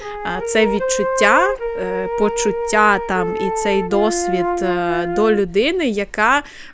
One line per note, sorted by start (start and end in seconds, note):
0.00 0.39 G#4
0.39 0.78 A#4
0.79 1.57 C5
1.59 3.14 A#4
3.14 3.89 A4
3.89 5.44 F4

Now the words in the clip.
е, це відчуття, е, почуття там і цей досвід е, до людини, яка